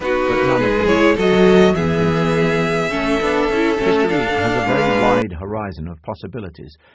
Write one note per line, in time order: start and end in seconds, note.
0.00 0.27 B3
0.00 0.87 D#4
0.00 0.58 F#4
0.00 0.86 B4
0.30 0.58 A#3
0.58 1.17 G#3
0.58 1.15 G#4
0.86 1.17 E4
0.86 1.15 C#5
1.15 1.73 F#3
1.15 1.75 F#4
1.15 1.73 A4
1.15 1.74 D#5
1.73 2.89 E3
1.73 2.90 B3
1.73 2.90 G#4
1.73 4.07 E5
2.90 3.20 A3
2.90 3.19 C#4
2.90 4.65 A4
3.20 3.49 B3
3.20 3.50 D4
3.49 3.78 C#4
3.49 3.77 E4
3.77 4.09 A3
3.77 4.06 C#4
4.08 5.22 D4
4.08 4.65 D4
4.08 5.22 F5
4.65 5.22 G#3
4.65 5.22 B4